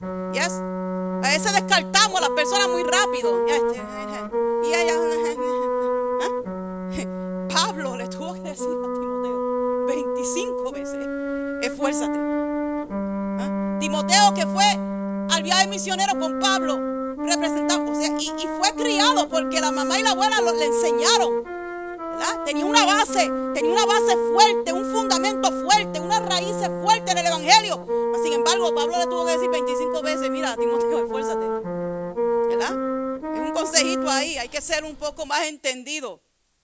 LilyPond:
\new Staff \with { instrumentName = "bassoon" } { \time 4/4 \tempo 4 = 56 fis2 b4 ais8 gis8 | ais4 b4 fis2 | b2 cis'4 d'4 | g2. c'4 |
d'4 dis'8 d'8 c'4 ais4 | f'8 e'8 d'8 c'8 ais4 c'4 | f2 ais4 b4 | c'8 ais8 a8 f8 ais8 c'8 dis'8 c'8 | }